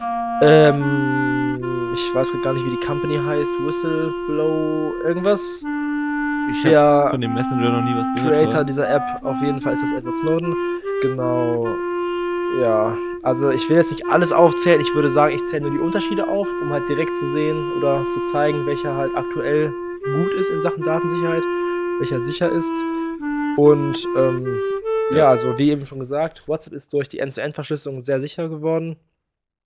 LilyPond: \new Staff \with { instrumentName = "clarinet" } { \time 4/4 \tempo 4 = 75 ais4 d'4 f'2~ | f'2. d'4~ | d'4 c'2 b8 c'8 | d'8 e'8 f'8 g'8 e'8 f'4.~ |
f'8 e'4 f'2 e'8~ | e'8 f'2.~ f'8~ | f'4 g'4 f'2 | e'4 d'8 e'8 f'8 g'8 a'4 | }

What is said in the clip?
Ähm, ich weiß gar nicht, wie die Company heißt. Whistleblow, irgendwas. Ich habe von dem Messenger noch nie was gehört. Creator vorher. dieser App, auf jeden Fall ist das Edward Snowden. Genau. Ja, also ich will jetzt nicht alles aufzählen. Ich würde sagen, ich zähle nur die Unterschiede auf, um halt direkt zu sehen oder zu zeigen, welcher halt aktuell gut ist in Sachen Datensicherheit, welcher sicher ist. Und ähm, ja. ja, also wie eben schon gesagt, WhatsApp ist durch die End-to-End-Verschlüsselung sehr sicher geworden.